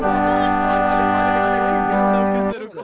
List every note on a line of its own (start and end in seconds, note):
0.00 1.90 G2
0.00 2.53 B3
0.00 2.53 D4
0.00 2.53 G4
1.90 2.53 G3